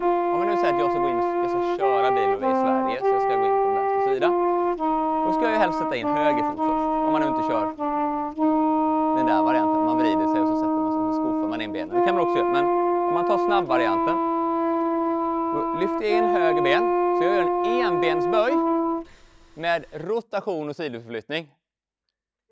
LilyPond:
\new Staff \with { instrumentName = "saxophone" } { \time 4/4 \tempo 4 = 101 f'2. g'4 | c'4 g'2 f'4 | dis'2 d'4 dis'4~ | dis'4 d'4 dis'2~ |
dis'1 | f'2. e'4~ | e'2. f'4~ | f'2. e'4 | }